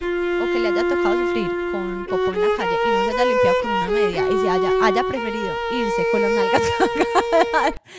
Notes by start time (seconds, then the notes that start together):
0.00 F4
2.07 F#4
2.34 G#4
2.59 A#4
3.11 B4
3.62 A#4
3.87 G#4
4.15 F#4
5.15 A#4